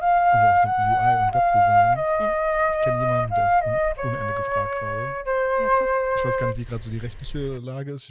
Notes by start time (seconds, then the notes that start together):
0.00 F5
0.65 F#5
1.31 F5
1.95 D#5
3.30 F5
3.61 D#5
3.97 C#5
5.25 C5